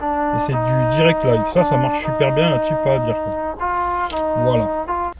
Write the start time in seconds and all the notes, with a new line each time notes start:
0.00 D4
0.52 D#4
1.55 D4
2.03 D#4
3.60 F4
4.10 D#4
4.87 F4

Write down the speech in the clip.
et c'est du direct live. Ça, ça marche super bien là-dessus, pas à dire quoi. Voilà.